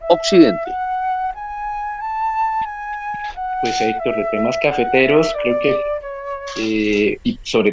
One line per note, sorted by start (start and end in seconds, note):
0.00 0.65 E5
0.65 1.32 F#5
1.35 2.00 G#5
2.00 2.65 A5
2.65 3.32 G#5
3.34 3.99 F#5
3.99 4.65 E5
4.67 5.01 F#5
5.02 5.34 E5
5.34 6.00 D5
6.01 6.67 C#5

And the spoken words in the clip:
Occidente. Pues Héctor, de temas cafeteros, creo que, eh, y sobre